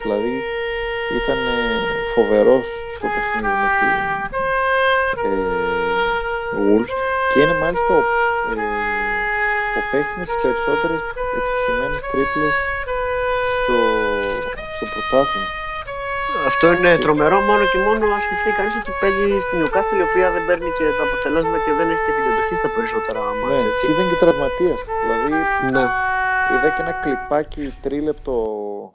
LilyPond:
\new Staff \with { instrumentName = "oboe" } { \time 4/4 \tempo 4 = 70 ais'2.~ ais'8 gis'8 | g'4 c''4 ais'2 | c''4 ais'4 gis'2 | ais'4 b'4 cis''4 b'4~ |
b'4 dis''4. cis''4. | c''4 gis'4 cis''8 b'8 a'4 | b'4 a'2 b'4~ | b'4 a'8 g'8 fis'2 | }